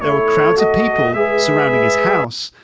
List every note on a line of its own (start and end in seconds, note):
0.00 1.13 A3
0.00 0.56 E4
0.00 1.14 A4
0.00 0.57 C#5
0.56 1.12 F#4
0.56 1.13 D#5
1.13 2.25 G#3
1.13 2.25 G#4
1.13 2.25 B4
1.13 2.25 E5